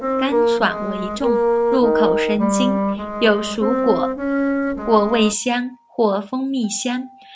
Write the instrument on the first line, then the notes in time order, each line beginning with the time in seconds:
bassoon
0.00 C4
0.30 A#3
0.59 G#3
1.21 A#3
1.80 D#3
2.38 G3
2.96 G#3
3.60 C4
4.16 C#4
4.76 G#3